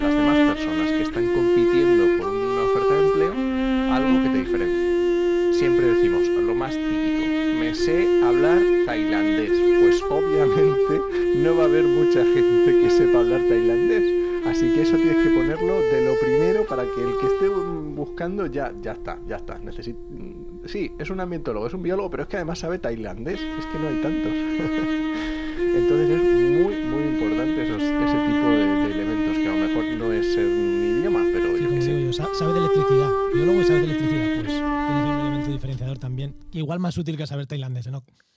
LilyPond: \new Staff \with { instrumentName = "viola" } { \time 4/4 \tempo 4 = 54 d'8 dis'8 f'4 g'4 c'4 | f'2 dis'4 f'4 | dis'8 f'8 g'4 f'2~ | f'4 e'4 a'4 g'4 |
f'1~ | f'4 dis'2 f'4 | dis'4 d'4 dis'4 f'4~ | f'4 g'4 f'8 dis'8 d'4 | }